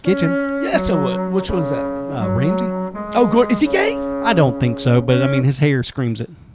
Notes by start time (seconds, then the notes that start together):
0.04 C#4
0.72 F#3
1.47 C#3
2.19 F#3
2.93 G#3
3.62 C#3
5.06 C#4